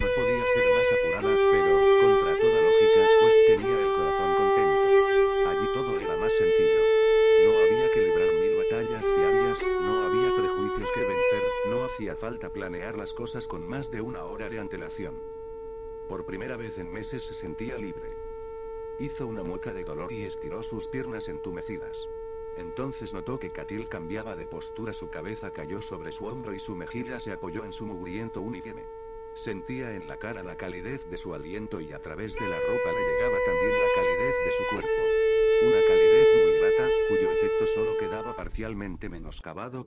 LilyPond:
\new Staff \with { instrumentName = "violin" } { \time 4/4 \tempo 4 = 50 b'4 g'4 a'4 g'4~ | g'4 a'2~ a'8 g'8 | fis'4 b'4 a'2~ | a'1~ |
a'1~ | a'1~ | a'2. b'4~ | b'4 a'2. | }